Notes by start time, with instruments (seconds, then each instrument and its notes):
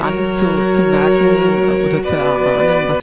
0.00 cello F#3, viola F#4, violin A#4 C#5
2.03 cello B3, violin B4 D5